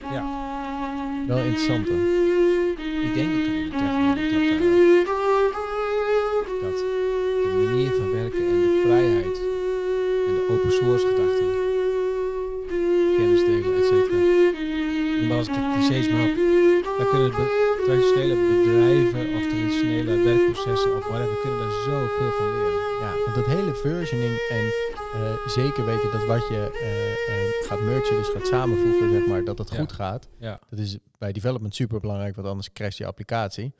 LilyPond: \new Staff \with { instrumentName = "viola" } { \time 4/4 \tempo 4 = 65 cis'4. dis'8 f'4 dis'4 | cis'8 dis'8 f'8 g'8 gis'4 fis'4~ | fis'4 f'4 fis'2~ | fis'4.~ fis'16 f'4 fis'8 f'8 dis'16~ |
dis'8. cis'8 dis'8 f'8 g'8 gis'8 fis'8 f'16~ | f'8. dis'4 f'8 g'8 gis'4~ gis'16~ | gis'2 ais'4 gis'4~ | gis'4 ais'4 gis'8. fis'16 f'4 | }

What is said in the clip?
ja. Wel interessant. hè? Ik denk ook dat in de techwereld dat daar dat de manier van werken en de vrijheid en de open source gedachte, kennis delen, et cetera, noem maar als cl- clichés maar op. Daar kunnen be- traditionele bedrijven of traditionele werkprocessen of whatever, kunnen daar zoveel van leren. Ja, want dat hele versioning en eh, zeker weten dat wat je eh, eh, gaat mergen, dus gaat samenvoegen, zeg maar, dat het Ja. goed gaat. Ja, Dat is bij development super belangrijk, want anders crasht je applicatie.